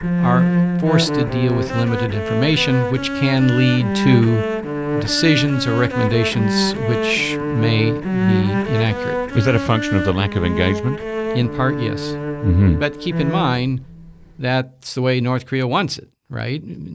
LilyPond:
\new Staff \with { instrumentName = "cello" } { \time 4/4 \tempo 4 = 142 f2 e8 d8 c4 | c'8 b8 a4 b4 cis'4 | d'4 g4 a4 d4 | d'4 cis'4 b8 a8 g4 |
a4 d2 fis4 | g8 a8 b4 cis'4 d'4 | gis2 a4 d4~ | d2. e4 | }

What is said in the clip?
are forced to deal with limited information, which can lead to decisions or recommendations which may be inaccurate. Is that a function of the lack of engagement? In part, yes. Mm-hmm. But keep in mind that's the way North Korea wants it, right?